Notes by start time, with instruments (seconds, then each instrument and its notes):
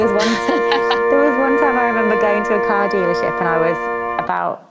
0.00 tuba A#3, trombone F4, horn A#4, trumpet D5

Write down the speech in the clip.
was one t- there was one time I remember going to a car dealership and I was about